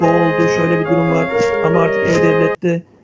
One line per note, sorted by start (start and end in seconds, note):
0.00 0.86 G#3
0.00 1.28 G#4
0.00 0.84 C5
0.00 0.85 D#5
0.84 1.07 C#4
0.84 2.12 C#5
0.84 1.70 F5
1.07 1.29 C4
1.28 1.50 A#3
1.28 2.13 A#4
1.50 1.71 G#3
1.71 2.13 G3
1.71 2.55 D#5
2.12 2.55 G#3
2.12 2.55 G#4
2.12 2.55 C5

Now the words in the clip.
bu oldu şöyle bir durum var. Ama artık E-Devlet'te